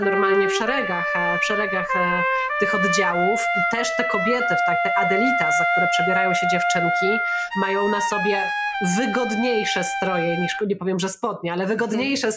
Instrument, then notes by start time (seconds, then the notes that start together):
trumpet
0.01 G4
0.65 D5
1.88 C5
2.49 D5
3.12 F5
3.76 E5
4.39 F5
7.50 A#5
8.12 G#5
8.73 G5